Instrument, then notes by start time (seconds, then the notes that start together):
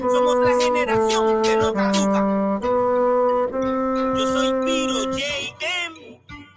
bassoon
0.00 B3
0.85 A3
1.73 G3
2.60 B3
3.51 C4